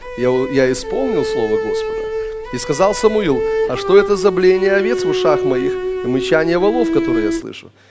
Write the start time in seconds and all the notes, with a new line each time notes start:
0.01 B4
0.82 A4
2.45 B4
3.30 A4
3.73 G4
4.12 F#4
6.59 E4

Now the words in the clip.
Я, я исполнил слово Господа. И сказал Самуил, а что это за бление овец в ушах моих и мычание волов, которые я слышу?